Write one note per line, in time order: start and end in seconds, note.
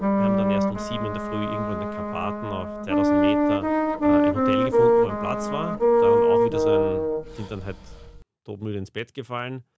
0.00 0.72 G3
0.73 2.87 G#3
2.87 3.59 D4
3.61 3.97 D#4
4.00 4.34 D4
4.34 4.70 C4
4.71 5.06 A#3
5.06 5.78 G#3
5.79 6.49 A#3
6.49 7.22 D#3